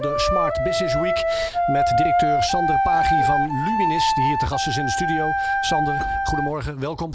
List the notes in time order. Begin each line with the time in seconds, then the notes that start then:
0.00 D5
0.50 E5
1.52 F5
2.47 G5
3.48 A5
4.50 G5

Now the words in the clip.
de Smart Business Week. Met directeur Sander Pagi van Luminis, die hier te gast is in de studio. Sander, goedemorgen, welkom.